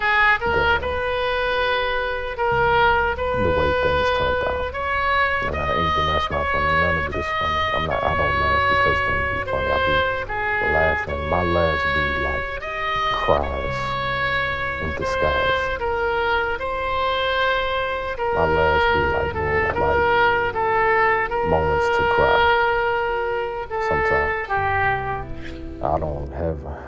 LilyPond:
\new Staff \with { instrumentName = "oboe" } { \time 4/4 \tempo 4 = 76 gis'8 ais'8 b'2 ais'4 | b'2 cis''4 dis''4 | cis''4 dis''4 cis''2 | c''4 gis'4 cis''2 |
dis''4 cis''2 c''4 | ais'4 c''2 ais'4~ | ais'8 a'8 ais'4 a'4 ais'4~ | ais'2 a'4 g'4 | }